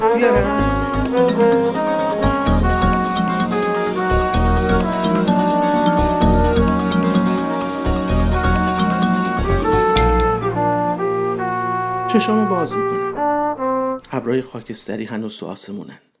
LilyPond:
\new Staff \with { instrumentName = "trombone" } { \time 4/4 \tempo 4 = 137 ais8 b8 cis'4. b8 ais4 | dis'4 cis'4 fis'2 | gis'4 fis'2 e'4 | d'2. cis'4~ |
cis'2. fis'4~ | fis'4. g'8 a'4.~ a'16 g'16 | d'4 g'4 fis'2~ | fis'4 g'4 d'4 c'4 | }